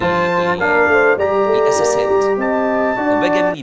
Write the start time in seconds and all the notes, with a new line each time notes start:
0.00 F3 F4 C5 A5
0.59 A#3 D4 A#4 F5
0.87 A3 C5
1.17 G3 G4 D5 A#5
1.46 A3
1.78 A#3
2.09 G3
2.37 C4 D#5 A5
2.96 D4 F#4 D5